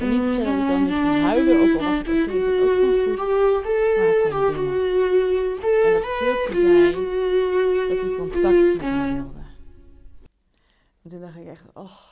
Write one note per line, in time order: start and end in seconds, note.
0.00 0.44 B3
0.44 0.89 C#4
0.89 1.34 D4
1.34 1.79 E4
1.79 2.02 D4
2.06 2.28 E4
2.28 3.17 F#4
3.17 3.63 G4
3.64 4.31 A4
4.31 4.54 G4
4.55 5.58 F#4
5.62 6.03 A4
6.03 6.49 B4
6.52 6.93 F4
6.93 8.30 F#4
8.33 8.79 F4
8.80 9.26 C#4